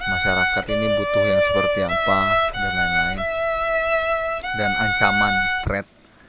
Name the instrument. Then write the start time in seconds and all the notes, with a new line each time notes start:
violin
0.00 F#5
0.68 D5
1.88 E5
2.53 F#5
3.17 E5
4.42 F#5